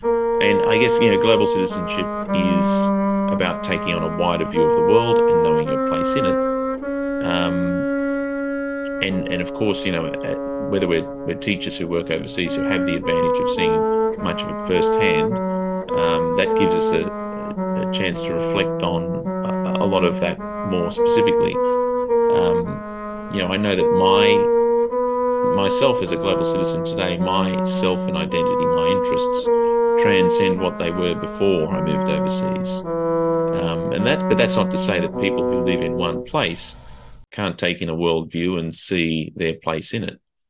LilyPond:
\new Staff \with { instrumentName = "bassoon" } { \time 4/4 \tempo 4 = 53 ais4. gis8 g4 gis4 | ais4 c'4 cis'2 | cis2. cis'8 b8 | a8 gis8 a8 fis8 b8 a8 gis8 fis8 |
e4 fis4 gis8 ais8 b8 ais8 | gis4 ais4 b4 e4 | fis4 b4 ais4 gis4 | fis4 e4 fis4 b,4 | }